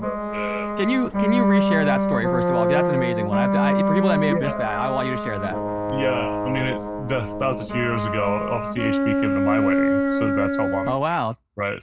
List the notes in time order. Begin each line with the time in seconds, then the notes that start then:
0.00 G#3
1.13 G3
2.21 F3
3.30 G3
4.42 G#3
5.49 G#2
7.68 G#3
8.75 C#4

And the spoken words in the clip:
Yeah, yeah. Can you can you reshare that story first of all? That's an amazing one. I have to I, for people that may have missed that. I want you to share that. Yeah, I mean, it, the, that was a few years ago. Obviously, HB came to my wedding, so that's how long. Oh wow, right?